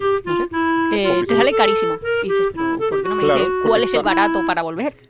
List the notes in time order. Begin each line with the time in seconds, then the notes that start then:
0.00 G4
0.24 F4
0.50 E4
1.01 F4
1.26 G4
1.49 A4
2.02 A#4
2.26 G4
2.54 E4
2.78 A4
2.91 G4
3.03 F#4
4.04 E4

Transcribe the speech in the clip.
no sé. Eh, te sale carísimo. Y dices, pero ¿por qué no me Claro, dice cuál es el barato para volver?